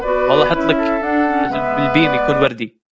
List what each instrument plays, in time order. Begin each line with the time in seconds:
0.00 bassoon B3, clarinet F#4, oboe B4, flute D5
0.50 bassoon C#4, clarinet E4, flute E5
0.77 oboe A4
1.00 bassoon D4, clarinet D4, flute F#5
1.27 clarinet C#4
1.49 bassoon G#3, clarinet B3, oboe B4, flute E5
2.02 flute D5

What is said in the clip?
والله حط لك ال beam يكون وردي.